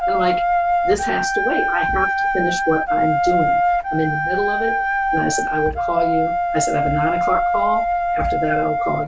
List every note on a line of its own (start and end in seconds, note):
0.00 0.95 F5
0.97 2.86 G5
2.86 3.81 F5
3.83 5.73 G5
5.74 9.06 F5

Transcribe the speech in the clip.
and I'm like, this has to wait. I have to finish what I'm doing. I'm in the middle of it. And I said, I will call you. I said, I have a nine o'clock call. After that, I'll call